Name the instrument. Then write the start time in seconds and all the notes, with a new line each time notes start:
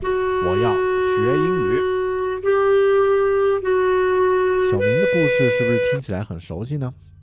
clarinet
0.02 F#4
2.42 G4
3.62 F#4
4.78 B4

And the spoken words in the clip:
：“我要学英语。”小明的故事是不是听起来很熟悉呢？